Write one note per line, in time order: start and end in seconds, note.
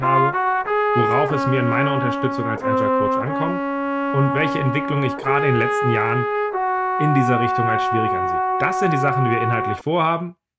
0.01 0.33 F4
0.33 0.65 F#4
0.66 1.29 G#4
1.29 2.60 C#4
2.60 3.25 C4
3.25 5.21 C#4
5.24 6.52 G#4
6.52 9.79 F#4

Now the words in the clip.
habe worauf es mir in meiner Unterstützung als Agile Coach ankommt und welche Entwicklung ich gerade in den letzten Jahren in dieser Richtung als schwierig ansehe. Das sind die Sachen, die wir inhaltlich vorhaben.